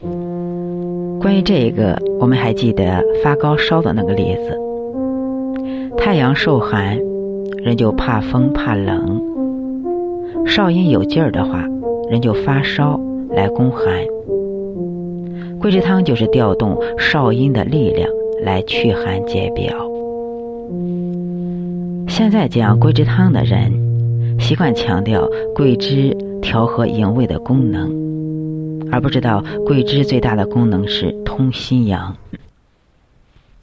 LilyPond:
\new Staff \with { instrumentName = "tuba" } { \time 4/4 \tempo 4 = 61 f2 g4 a4 | ais4 c'4 ais8 gis8 g4 | c'8 d'8 e'8 c'8 f'8 e'8 d'8 c'8 | ais8 g8 c'8 ais8 a8 g8 f4 |
ais8 a8 ais8 g8 a4 ais4~ | ais4 f2 ais,4~ | ais,4 ais8 a8 g4 ais4 | dis2 gis2 | }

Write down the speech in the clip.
关于这个，我们还记得发高烧的那个例子：太阳受寒，人就怕风怕冷。少阴有劲儿的话，人就发烧来攻寒。桂枝汤就是调动少阴的力量来祛寒解表。现在讲桂枝汤的人，习惯强调桂枝调和营卫的功能，而不知道桂枝最大的功能是通心阳。